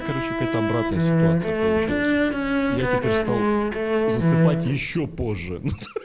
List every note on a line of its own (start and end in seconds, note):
0.00 0.93 E4
0.95 1.41 E3
1.42 1.88 A3
1.88 2.32 D4
2.32 2.79 C#4
2.81 3.02 B3
3.02 3.25 A3
3.25 3.71 G#3
3.74 4.19 A3
4.19 4.66 E3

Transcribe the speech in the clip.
короче, какая-то обратная ситуация получилась. Я теперь стал засыпать еще позже.